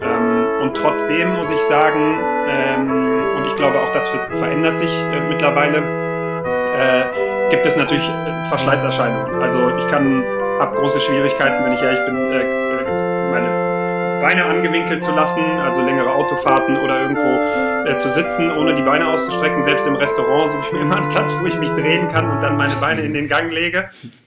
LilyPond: <<
  \new Staff \with { instrumentName = "trumpet" } { \time 4/4 \tempo 4 = 84 a'4 b'4 cis''4 b'4 | cis''4 dis''4 e''2~ | e''4 dis''4 e''4 g''4~ | g''4 d''2 c''4 |
f''4 e''4 f''2~ | f''4 a''2 g''4 | f''4 g''8 f''8 e''4 d''4 | c''4 b'2 a'4 | }
  \new Staff \with { instrumentName = "horn" } { \time 4/4 e'2 a'4. gis'8 | a'2 b'2~ | b'1 | c''2 b'4 c''4 |
d''4 c''2. | a'4 c''2. | d''2 c''8 b'8 a'4~ | a'2 gis'4 e'4 | }
  \new Staff \with { instrumentName = "trombone" } { \time 4/4 cis'4 e'2 d'4 | e'4 fis'4 gis'2~ | gis'4 fis'4 b4 e'4~ | e'4 a'4 g'8 f'8 e'4 |
d'8 g'4. a'2~ | a'4 f'2 g'4 | a'4 g'2 f'4 | e'4 f'4 e'8 d'8 cis'4 | }
  \new Staff \with { instrumentName = "tuba" } { \time 4/4 a4 gis4 a4 b4 | a8 g8 fis4 e2~ | e4 b4 g8 fis8 e4 | c4 f4 g4 a4 |
b4 c'4 f2~ | f2 f'4 e'4 | d'8 c'8 b4 c'4 f8 g8 | a4 d4 e4 a,4 | }
>>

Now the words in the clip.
Ähm, und trotzdem muss ich sagen, ähm, und ich glaube auch das wird, verändert sich äh, mittlerweile, äh, gibt es natürlich äh, Verschleißerscheinungen. Also ich kann habe große Schwierigkeiten, wenn ich ehrlich bin, äh, äh, meine Beine angewinkelt zu lassen, also längere Autofahrten oder irgendwo zu sitzen, ohne die Beine auszustrecken. Selbst im Restaurant suche ich mir immer einen Platz, wo ich mich drehen kann und dann meine Beine in den Gang lege